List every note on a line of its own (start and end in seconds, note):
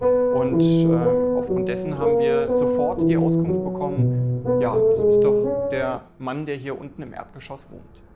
0.01 0.50 B3
0.51 1.01 E3
1.01 1.48 B3
1.48 1.97 F#3
2.01 2.47 A#3
2.47 2.97 B3
2.97 3.47 E3
3.47 3.96 F#3
3.96 4.45 B2
4.45 4.70 B3
4.72 4.97 A3
4.97 5.43 G#3
5.43 5.93 C#4